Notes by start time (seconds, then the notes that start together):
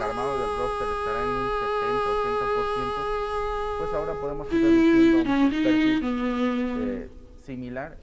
0.00 G#4
4.51 E4
5.25 C#4
5.51 D#4
6.01 B3